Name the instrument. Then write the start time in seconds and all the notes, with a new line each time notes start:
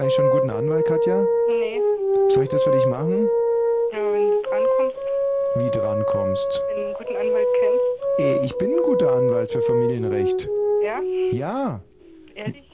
horn
0.00 C5
0.50 A#4
1.72 G#4
1.96 G4
2.45 C5
2.97 A#4
3.93 G#4
4.44 C5
4.94 C#5
7.04 B4
7.98 C#5
8.50 B4
9.49 A#4
9.95 F#4
10.43 G#4
10.94 F#4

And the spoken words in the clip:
eigentlich schon einen guten Anwalt, Katja? Nee. Soll ich das für dich machen? Ja, wenn du drankommst, Wie drankommst? wenn du einen guten Anwalt kennst. Eh, Ich bin ein guter Anwalt für Familienrecht. Ja? Ja, Ehrlich?